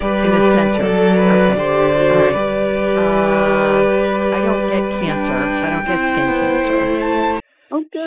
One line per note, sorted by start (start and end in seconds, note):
0.00 0.78 G3
0.00 0.73 G4
0.00 0.80 B4
0.00 5.06 D5
0.73 1.51 A4
0.80 1.55 F#3
0.80 1.16 A4
1.16 1.55 B4
1.55 2.33 D3
1.55 1.95 G4
1.55 2.32 C5
1.96 2.35 F#4
2.32 5.85 G3
2.32 5.05 G4
2.32 5.83 B4
5.05 5.82 D4
5.05 7.00 G5
5.86 6.25 C4
5.86 7.40 E4
5.86 7.40 C5
6.25 6.62 B3
6.62 7.40 A3
7.00 7.38 A5